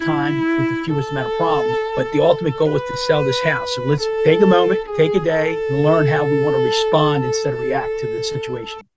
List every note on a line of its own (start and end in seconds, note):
0.00 0.88 E4
0.88 2.65 A4
2.65 3.97 B4
3.97 4.86 A4
4.86 5.28 G#4
5.28 8.81 A4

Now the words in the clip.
time with the fewest amount of problems, but the ultimate goal is to sell this house. So let's take a moment, take a day, and learn how we want to respond instead of react to the situation.